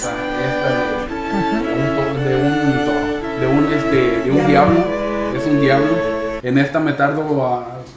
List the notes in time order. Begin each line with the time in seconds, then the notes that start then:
0.00 B3 D4 D5 G5
1.08 C#4 E4 A4 A5
1.63 E5
2.16 D4 F#5
3.20 C#4 E4 E5
4.25 F#3 F#4 D5
4.82 G#3 E4 B4
5.34 A3 A4 C#5